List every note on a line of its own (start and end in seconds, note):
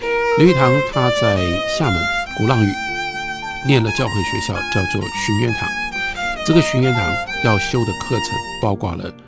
0.01 0.46 A#4
0.46 0.91 C5
0.92 1.35 D5
1.35 1.81 D#5
1.83 2.25 F5
2.25 3.85 G5
3.86 4.06 G#5
4.06 4.51 A#5
4.55 5.00 G#5
5.01 5.46 A#5
5.47 5.91 G#5
5.91 6.14 G5
6.15 6.36 F5
6.36 6.81 D#5
6.81 7.26 F5
7.26 7.71 G5
7.74 8.65 A#5